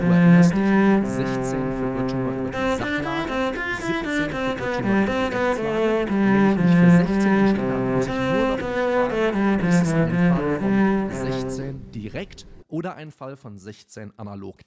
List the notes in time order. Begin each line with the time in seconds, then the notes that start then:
0.00 F3
0.52 G3
1.02 C3
2.53 C4
2.81 D4
3.03 E4
3.28 C4
3.56 F4
3.81 E4
4.04 D4
4.32 C4
4.58 B3
4.83 G3
5.07 C4
5.32 B3
5.56 A3
6.08 G3
6.56 F3
7.05 G3
7.57 C3
8.07 C4
8.60 B3
9.10 A3
9.33 G3
9.61 F3
9.84 E3
10.11 F3
10.36 D3
10.59 G3
11.09 C3